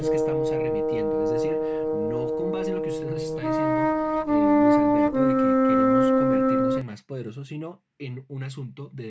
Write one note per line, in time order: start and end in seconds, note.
0.00 3.41 D#3
3.41 4.25 D#4
4.25 5.11 D4
5.11 6.81 C4